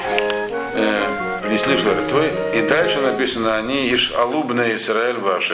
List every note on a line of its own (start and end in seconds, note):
0.00 0.49 G#3
0.00 0.50 D#4
0.00 0.46 C5
0.00 0.48 G#5
0.49 0.72 A#3
0.49 0.73 C#4
0.49 0.94 A#4
0.49 0.95 F#5
0.72 0.95 C4
0.72 0.97 D#4
0.95 1.17 C#4
0.95 1.18 F4
0.95 1.18 G#4
0.95 1.41 F5
1.17 1.63 F#3
1.17 1.41 F#4
1.17 1.40 A#4
1.40 2.33 G#4
1.40 1.85 C5
1.40 1.85 D#5
1.66 1.89 F3
1.85 2.12 D#3
1.85 2.76 C#5
1.85 2.08 F5
2.10 2.30 C#3
2.10 2.32 F#5
2.30 2.53 F#3
2.30 2.80 A#4
2.30 3.23 D#5
2.53 2.76 D#3
2.76 3.26 G#3
2.76 3.02 G#4
2.76 3.21 C5
3.02 3.25 F#4